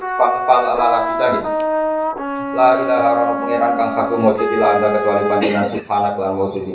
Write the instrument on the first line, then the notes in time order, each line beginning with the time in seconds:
trombone
0.00 F#4
0.77 E4
1.43 D#4
2.17 C#4
4.37 G#4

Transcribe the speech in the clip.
fal ala bisa gitu. La ilaha illallah pangeran kang hakum wujud ila anda kecuali panjenengan subhanak lan wa suci